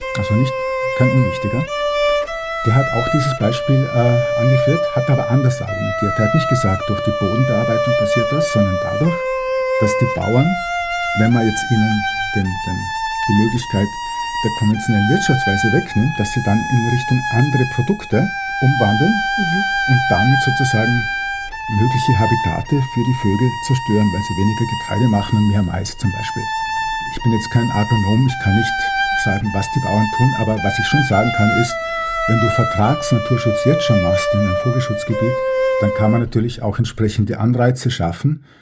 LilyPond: \new Staff \with { instrumentName = "violin" } { \time 4/4 \tempo 4 = 53 c''4. d''8 e''4 d''4~ | d''4 e''4 d''2 | c''4 f''4 g''4 a''4 | ais''4 g''4 gis''2 |
g''2. a''4 | ais''2. a''4 | ais''4 g''4 a''4 g''8 f''8 | e''4 d''2 c''4 | }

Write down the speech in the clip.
also nicht kein unwichtiger der hat auch dieses Beispiel äh, angeführt, hat aber anders argumentiert. Er hat nicht gesagt, durch die Bodenbearbeitung passiert das, sondern dadurch, dass die Bauern, wenn man jetzt ihnen den, den, die Möglichkeit der konventionellen Wirtschaftsweise wegnimmt, dass sie dann in Richtung andere Produkte umwandeln mhm. und damit sozusagen mögliche Habitate für die Vögel zerstören, weil sie weniger Getreide machen und mehr Mais zum Beispiel. Ich bin jetzt kein Agronom, ich kann nicht sagen, was die Bauern tun, aber was ich schon sagen kann, ist, wenn du Vertragsnaturschutz jetzt schon machst in einem Vogelschutzgebiet, dann kann man natürlich auch entsprechende Anreize schaffen,